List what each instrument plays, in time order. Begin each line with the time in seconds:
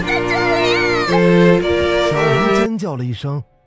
0.00 cello A#2, viola D4, violin F4 A#4
1.06 cello F3, viola F4, violin A4 C5
1.61 cello A#3, violin A#4 D5
2.13 cello A3, viola G4, violin E5
2.41 cello G3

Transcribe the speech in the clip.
小萌尖叫了一声，